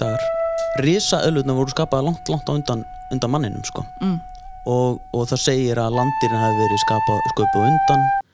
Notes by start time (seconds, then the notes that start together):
0.00 E5
0.81 F#5
5.92 A5
7.39 G5